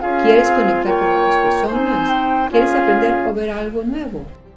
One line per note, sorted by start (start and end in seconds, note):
0.00 0.42 C#4
0.00 1.67 F4
0.00 0.85 G#4
0.00 0.84 F5
0.42 0.84 C4
0.85 1.68 A#3
0.85 1.66 C#5
0.85 1.68 G5
1.66 2.49 C4
1.66 2.49 D#4
1.66 2.50 C5
1.66 2.08 G#5
2.08 2.49 G5
2.49 3.32 C#4
2.49 3.32 F4
2.49 3.35 G#4
2.49 3.35 F5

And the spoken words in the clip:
¿Quieres conectar con otras personas? ¿Quieres aprender o ver algo nuevo?